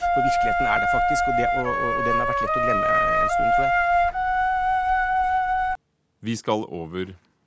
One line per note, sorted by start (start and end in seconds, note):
0.00 1.64 F5
1.64 2.46 C#5
2.46 3.28 D#5
3.29 4.11 F5
4.11 5.75 F#5